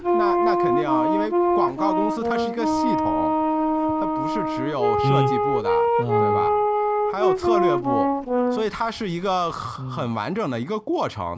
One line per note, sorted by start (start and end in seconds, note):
0.00 0.84 F4
0.84 1.27 D#4
1.27 1.71 F4
1.74 2.17 D#4
2.17 2.57 A#3
2.57 4.74 D#4
4.77 5.61 G#4
5.61 6.05 A#4
6.05 7.13 G#4
7.15 7.37 F#4
7.38 7.79 F4
7.79 8.23 C#4
8.23 8.67 B3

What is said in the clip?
那那肯定啊，因为广告公司它是一个系统，它不是只有设计部的，对吧？还有策略部，所以它是一个很很完整的一个过程。